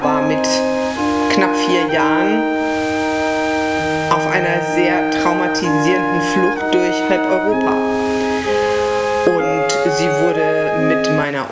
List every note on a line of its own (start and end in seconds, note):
0.00 0.96 C4
0.00 0.95 D#4
0.00 0.94 C5
0.00 1.88 G#5
0.95 1.90 D4
0.95 1.89 F4
0.95 7.49 A#4
1.88 5.62 D#4
1.88 3.76 D#4
1.88 5.63 G5
3.76 4.68 D#3
4.68 5.62 D#4
5.62 6.57 D4
5.62 6.56 F4
5.62 6.56 G#5
6.56 7.50 D#4
6.56 8.42 D#4
6.56 7.50 F#5
7.49 8.45 C4
7.49 8.43 G#4
7.49 9.38 G#5
8.42 9.38 G#3
8.42 11.24 G#4
8.42 9.39 C5
9.38 10.76 C#4
9.38 10.32 C#5
9.38 9.85 F5
9.85 10.32 F#5
10.32 11.25 D#5
10.32 11.25 G#5
10.76 11.23 C4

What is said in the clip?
war mit knapp vier Jahren auf einer sehr traumatisierenden Flucht durch halb Europa. Und sie wurde mit meiner